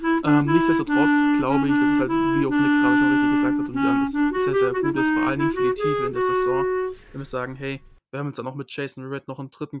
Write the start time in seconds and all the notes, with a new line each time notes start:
0.00 E4
0.22 D4
0.44 E4
0.85 D4
1.45 C#4
1.65 D4
2.05 E4
2.47 D4
3.71 C#4
4.10 D4
4.31 F#4
4.50 G4
4.71 F#4
4.81 E4
4.92 D#4
5.36 E4
5.53 F#4
5.76 G#4
6.11 F#4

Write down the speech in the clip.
Ähm, nichtsdestotrotz glaube ich, dass es halt, wie auch Nick gerade schon richtig gesagt hat und Jan, es sehr, sehr gut ist, vor allen Dingen für die Tiefe in der Saison, wenn wir sagen, hey, wir haben jetzt dann auch mit Jason Red noch einen dritten